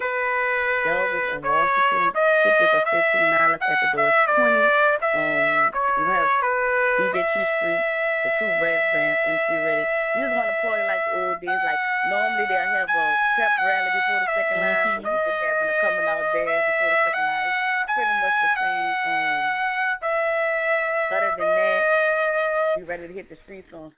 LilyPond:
\new Staff \with { instrumentName = "trumpet" } { \time 4/4 \tempo 4 = 84 b'2 cis''4 dis''4 | e''4 fis''8 e''8 d''4 e''4 | cis''4 b'4 e''2~ | e''1 |
fis''2 gis''4 fis''4 | e''4 dis''2 e''4 | fis''4 gis''4 fis''2 | e''2 dis''2 | }